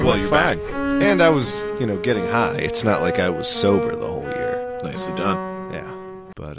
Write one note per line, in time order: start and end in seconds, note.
0.00 0.68 G#3
0.71 1.41 C#4
1.42 2.12 G#3
2.12 2.82 A#3
2.83 3.53 B3
3.53 4.23 A#3
4.23 4.93 B3
4.93 6.33 F#3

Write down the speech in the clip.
Well, went you're fine. back. And I was, you know, getting high. It's not like I was sober the whole year. Nicely done. Yeah. But